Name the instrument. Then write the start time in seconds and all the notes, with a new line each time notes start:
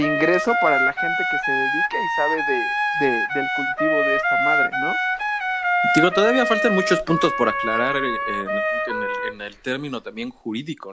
trumpet
0.00 D#5
0.47 F5
0.96 F#5
1.42 G#5
1.90 A#5
2.37 G#5
3.29 F#5
3.77 D#5
4.22 F5
4.71 F#5
5.18 G#5
5.40 F#5
5.63 F5
6.11 D#5
7.07 C#5
8.45 D#5
8.88 B4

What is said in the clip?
ingreso para la gente que se dedica y sabe de, de, del cultivo de esta madre, ¿no? Digo, todavía faltan muchos puntos por aclarar en, en el, en el término también jurídico,